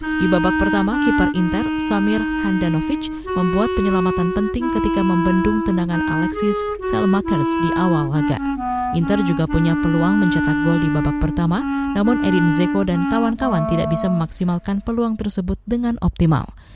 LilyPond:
\new Staff \with { instrumentName = "clarinet" } { \time 4/4 \tempo 4 = 135 dis'2 d'4 dis'4~ | dis'2.~ dis'16 fis'8.~ | fis'2~ fis'16 e'4.~ e'16~ | e'4~ e'16 dis'4 gis'4 fis'8.~ |
fis'16 e'2 d'8 cis'8 b8.~ | b16 cis'4 d'2~ d'8.~ | d'2 cis'4 d'4~ | d'4 cis'4 a2 | }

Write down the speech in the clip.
Di babak pertama, kiper Inter, Samir Handanovic, membuat penyelamatan penting ketika membendung tendangan Alexis Selmakers di awal laga. Inter juga punya peluang mencetak gol di babak pertama, namun Edin Zeko dan kawan-kawan tidak bisa memaksimalkan peluang tersebut dengan optimal.